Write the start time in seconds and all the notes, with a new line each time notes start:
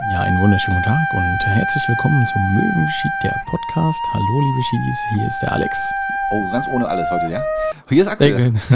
0.00 G5
3.44 A#5
4.73 G#5
5.16 G5
6.85 F5
7.30 D#5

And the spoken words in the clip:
Ja, einen wunderschönen guten Tag und herzlich willkommen zum Möwenschied, der Podcast. Hallo, liebe Schiedis, hier ist der Alex. Oh, ganz ohne alles heute, ja? Hier ist Axel.